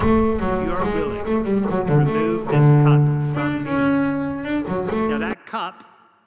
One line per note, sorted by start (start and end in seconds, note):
0.00 0.39 A3
0.39 0.81 F#3
0.83 1.25 G#3
1.25 1.44 A3
1.44 1.65 G3
1.70 1.88 F#3
1.88 2.06 D3
2.06 2.47 A3
2.51 3.34 D3
3.34 3.65 D4
3.65 4.44 C#4
4.44 4.65 D4
4.67 4.88 F#3
4.90 5.31 A3